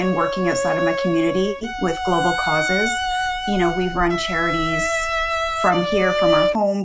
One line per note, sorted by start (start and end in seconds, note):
0.00 1.63 C#5
1.63 4.09 F#5
4.09 5.72 E5
5.72 6.54 D5